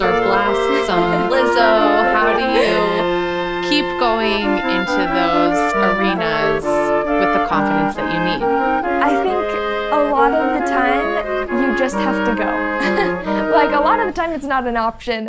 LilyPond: <<
  \new Staff \with { instrumentName = "flute" } { \time 4/4 \tempo 4 = 136 f''4 e''4 f''4 d''8 e''8 | f''4 g''4 a''2~ | a''2. g''4 | f''4 e''8 f''16 g''16 e''4 d''4 |
f''4 g''4 gis''4 g''4 | f''4 dis''2 fis''4 | f''4 dis''4 cis''2 | c''4. cis''8 dis''4 c''4 | }
  \new Staff \with { instrumentName = "oboe" } { \time 4/4 d''8 c''2~ c''8 ais'4 | a'4 d''8 c''2~ c''8~ | c''2 f''4. e''8~ | e''8 d''4. cis''4 a'4 |
d''4 ais'4 c''4 ais'4 | gis'8 ais'8 c''2 ais'4 | gis'8 cis''4 c''8 gis'4 ais'4 | gis'2 ais'4. gis'8 | }
  \new Staff \with { instrumentName = "clarinet" } { \time 4/4 a'4 g'4 f'2~ | f'4. e'8 f'2~ | f'4. g'8 f'8 e'8 d'8 e'8 | f'8 a'8 ais'8 e'8 a'8 g'8 f'4 |
a'4 d'4 dis'4 cis'8 dis'8 | f'8 g'8 gis'2 cis'8 dis'8 | f'16 fis'16 gis'4 fis'8 f'4 dis'4~ | dis'4 f'4 dis'2 | }
  \new Staff \with { instrumentName = "bassoon" } { \time 4/4 ais,4 ais4 a4 ais8 c'8 | d'8 c'8 ais8 c'8 f2~ | f4 f'8 e'8 d'8 c'8 b8 cis'8 | d'4 g4 a4 d4 |
d'4 g4 gis4 ais8 c'8 | cis'4 gis2 ais8 c'8 | cis'4 gis4 cis4 g4 | gis4 g8 f8 g8 dis8 gis4 | }
>>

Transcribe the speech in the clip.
or blast some Lizzo? How do you keep going into those arenas with the confidence that you need? I think a lot of the time you just have to go. like a lot of the time it's not an option.